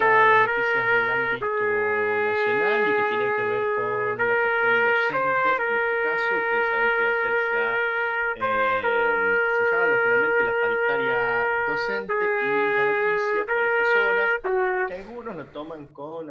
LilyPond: \new Staff \with { instrumentName = "trumpet" } { \time 4/4 \tempo 4 = 129 a'4 ais'2 gis'4~ | gis'1~ | gis'4 ais'2 c''4 | ais'1~ |
ais'2 c''4 ais'4~ | ais'1~ | ais'2 gis'2~ | gis'4 ais'2 fis'4 | }